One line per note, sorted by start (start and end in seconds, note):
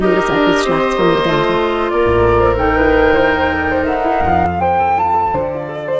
0.00 0.31 D#4
0.00 1.25 G4
0.00 0.64 A#4
0.00 1.90 D#5
0.32 0.64 D4
0.64 0.96 C4
0.64 1.92 C5
0.97 1.27 A#3
1.27 1.91 A3
1.27 2.55 F4
1.90 2.55 A#3
1.90 4.46 A#4
1.90 2.54 D5
2.55 3.84 D#3
2.55 4.46 D#4
2.55 3.85 G5
3.84 4.46 D#4
3.84 4.46 F#5